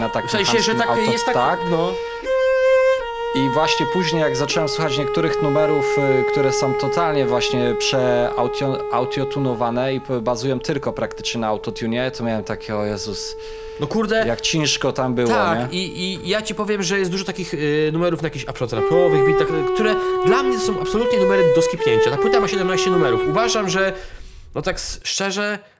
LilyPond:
\new Staff \with { instrumentName = "violin" } { \time 4/4 \tempo 4 = 80 ais'2. c''4 | ais'2 gis'2~ | gis'1~ | gis'4. a'2~ a'8~ |
a'1~ | a'1~ | a'4 g'4 fis'2 | b'4 a'8 g'8 fis'2 | }